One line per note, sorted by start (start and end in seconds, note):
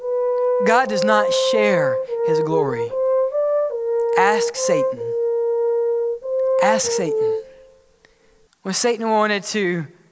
0.00 0.83 B4
0.83 2.07 C5
2.07 2.49 A#4
2.49 2.67 G#4
2.67 2.88 A#4
2.89 3.31 C5
3.31 3.70 D5
3.70 4.53 A#4
4.54 4.96 C5
4.97 6.21 A#4
6.21 6.83 C5
6.83 7.03 A#4
7.03 7.44 A4